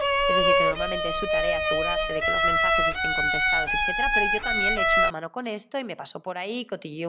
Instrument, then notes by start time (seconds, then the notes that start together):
violin
0.00 C#5
0.75 D#5
2.21 E5
2.94 F#5
3.66 G#5
4.42 F#5
4.77 E5